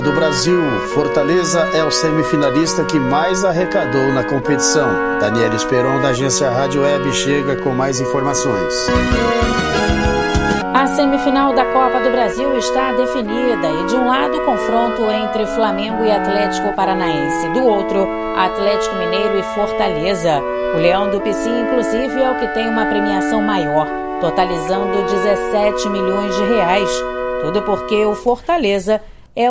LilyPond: <<
  \new Staff \with { instrumentName = "flute" } { \time 4/4 \tempo 4 = 68 cis''2 dis''4 cis''4 | b'4 cis''4 dis''4 cis''4~ | cis''4 dis''2 gis''4 | fis''4 e''4 dis''4 cis''4 |
dis''4 e''4 fis''4 gis''4 | e''2. d''4 | e''4 fis''2.~ | fis''4 dis''2. | }
  \new Staff \with { instrumentName = "oboe" } { \time 4/4 ais'8 b'8 cis''4. b'8 ais'4 | gis'4 fis'4. gis'8 ais'4~ | ais'4 b'2. | ais'8 b'8 cis''4 b'4 gis'8 ais'8 |
b'2 a'4 gis'4 | cis''2. b'4 | a'2.~ a'8 b'8 | cis''4 b'2. | }
  \new Staff \with { instrumentName = "clarinet" } { \time 4/4 fis'1 | dis'4 cis'4 dis'8 e'8 fis'4~ | fis'2. e'8 dis'8 | cis'4 fis'2 e'4 |
fis'4 b8 cis'8 dis'4 e'4~ | e'4 a'2 fis'4 | e'4 d'2 fis'4~ | fis'1 | }
  \new Staff \with { instrumentName = "bassoon" } { \time 4/4 fis8 gis8 ais8 fis8 b4 fis4 | gis4 ais4 b4 fis4~ | fis4 b4 b,4 e4 | fis8 gis8 ais4 b4 cis'4 |
b8 a8 gis4 fis4 e4 | a2. b4 | cis'4 d'2. | ais4 b2. | }
>>